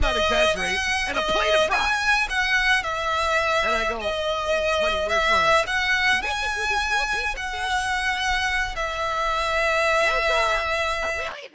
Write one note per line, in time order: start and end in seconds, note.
0.02 0.56 D#5
0.56 1.12 F#5
1.13 1.70 D#5
1.71 2.27 G#5
2.29 2.83 F#5
2.83 3.96 E5
4.01 5.08 D#5
5.08 5.65 E5
5.66 6.21 F#5
6.21 7.35 G#5
7.36 8.75 F#5
8.75 11.30 E5